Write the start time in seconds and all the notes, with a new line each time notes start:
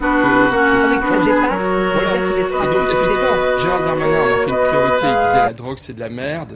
0.00 B3 D4 F#4 B4
0.50 A#3 C#4 F#5
1.00 B3 D4 B4
1.28 G#4
1.49 F#3 F#4 A#4 C#5
2.50 B3 B4 D#5
3.97 A#3 C#5
4.47 B3 B4 D#5
5.00 G#3 G#4 F5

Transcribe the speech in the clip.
que, que ah oui, que ça dépasse, vous voulez dire que c'est des trafics. Et donc, effectivement, Gérald Darmanin en a fait une priorité. Il disait la drogue, c'est de la merde.